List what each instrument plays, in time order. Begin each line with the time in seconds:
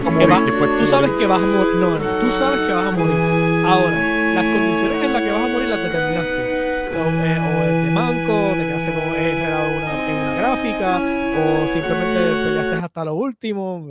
0.00 double bass A3, viola C#4, clarinet E4, oboe C#5
0.50 viola D4, clarinet F#4
1.00 double bass G#3, viola E4, clarinet G#4, oboe B4
1.96 double bass F#3, viola D#4, clarinet A4, oboe F#5
2.93 double bass E3, viola E4, clarinet G#4, oboe G#5
3.94 double bass A3, clarinet C#5
4.93 oboe F#5
5.90 double bass B3, viola D#4, clarinet B4
6.91 double bass E3, viola E4, oboe G#5
8.89 double bass E4
9.84 double bass C4, viola D#4, clarinet D#5
10.84 double bass C#4, viola E4, clarinet C#5
11.32 double bass B3
11.82 double bass A3, viola F#4, oboe F#5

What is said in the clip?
A que morir, va- tú sabes morir. que vas a morir. No, no, tú sabes que vas a morir. Ahora, las condiciones en las que vas a morir las determinas tú. So, eh, o es de manco, te quedaste con, eh, enredado en una, en una gráfica, o simplemente peleaste hasta lo último.